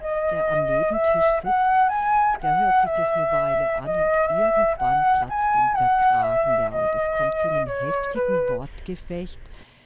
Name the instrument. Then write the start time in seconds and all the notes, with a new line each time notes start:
flute
0.00 D#5
0.92 E5
1.43 F#5
1.88 G#5
2.41 F#5
2.85 E5
3.84 D#5
4.27 E5
4.77 F#5
5.29 G#5
5.74 F#5
6.22 E5
6.70 D#5
7.66 C#5
8.14 B4